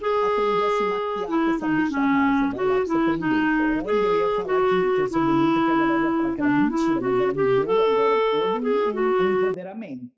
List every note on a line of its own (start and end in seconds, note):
0.00 1.28 G#4
1.28 1.58 E4
1.58 1.89 D#4
1.89 2.53 C#4
2.55 2.86 F#4
2.86 3.18 E4
3.18 3.82 D#4
3.84 4.44 G#4
4.44 5.08 F#4
5.10 6.37 E4
6.37 6.69 D4
6.69 7.00 E4
7.00 7.32 F#4
7.34 7.65 G4
7.65 8.61 A4
8.61 8.93 G#4
8.93 9.54 F#4